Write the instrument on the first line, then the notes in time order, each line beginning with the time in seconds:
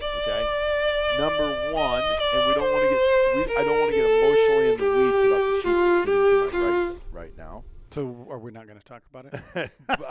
violin
0.00 D5
1.76 D#5
2.18 D5
2.59 C5
3.47 A#4
3.91 A4
4.79 G4
5.64 F4
6.06 G4
6.52 F4